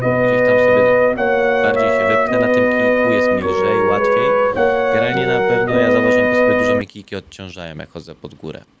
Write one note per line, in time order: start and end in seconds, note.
0.00 1.16 B3
0.00 6.79 F#4
0.00 1.15 B4
0.00 1.14 D#5
1.16 2.28 A#3
1.16 2.30 C#5
1.16 1.73 F#5
1.75 2.27 E5
2.27 3.42 B3
2.27 3.43 B4
2.27 3.40 D#5
3.41 3.95 F#3
3.41 3.97 A#4
3.41 4.54 C#5
3.95 4.52 G#3
3.95 4.53 B4
4.53 5.11 A#3
4.53 5.10 C#5
4.53 5.67 F#5
5.11 5.68 F#3
5.11 5.70 A#4
5.67 6.81 B3
5.67 6.81 B4
5.67 6.80 D#5